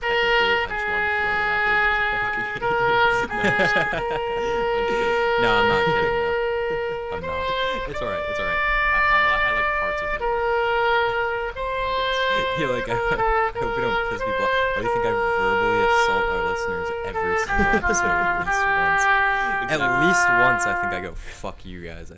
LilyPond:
\new Staff \with { instrumentName = "oboe" } { \time 4/4 \tempo 4 = 91 ais'4 gis'2. | ais'4 gis'4 ais'2~ | ais'2. c''4 | d''2.~ d''8 ais'8~ |
ais'4. c''2 ais'8 | a'8 ais'4 c''4 ais'4.~ | ais'2 a'8 g'8 f'4 | g'2 f'2 | }